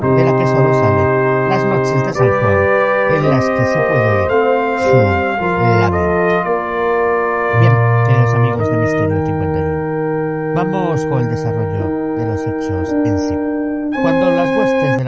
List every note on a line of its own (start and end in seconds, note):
0.00 2.14 C3
0.00 2.14 D#4
0.00 2.15 G4
0.00 2.14 C5
2.14 3.21 G3
2.14 4.30 G4
2.14 3.20 B4
2.14 3.21 D5
3.20 3.75 C4
3.20 5.34 C5
3.20 4.29 D#5
3.75 4.28 A#3
4.28 4.81 A3
4.28 5.37 C4
4.28 5.89 F5
4.84 5.38 G3
5.37 6.44 F3
5.37 8.58 F4
5.37 5.90 A#4
5.90 6.44 A4
5.90 6.44 D#5
6.44 7.51 A#3
6.44 13.94 A#4
6.44 8.58 D5
7.52 8.56 A#2
8.56 11.78 D#3
8.56 14.99 D#4
8.56 9.09 D#5
9.09 13.91 G5
11.79 12.86 D#4
12.88 13.95 D4
13.91 14.99 C4
13.91 14.99 C5
13.91 14.98 G#5